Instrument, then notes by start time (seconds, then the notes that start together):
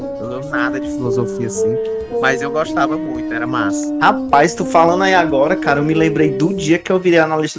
tuba
0.00 C#4
0.50 D4
1.04 G3
1.54 A3
2.09 A#3
2.65 D#4
3.56 D4
4.06 C4
4.31 A#3
4.60 C4
4.86 D4
5.15 D#4
5.64 A#3
5.90 G#3
6.17 G3